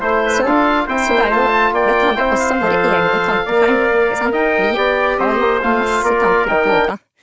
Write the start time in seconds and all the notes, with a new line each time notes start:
0.00 A3 E4 C5
0.25 B4
0.41 D4 F4 A4 F5
0.86 C4 E4 C5 G5
1.07 A#3
1.28 A3 F4 A5
1.72 A#3 D5 G5
2.14 C4 E4 C5
2.39 F5
2.61 F3 A4
3.45 A#3 A#4 D5
3.66 C4
3.91 A#3
4.31 D#4 D#5 G5
4.73 B3 G4 D5
5.17 C4 C5 D#5
5.39 A#3
5.61 A3 F4 F5
6.02 A#3 A#4 D5
6.47 D#3 D#4 G5
6.66 D4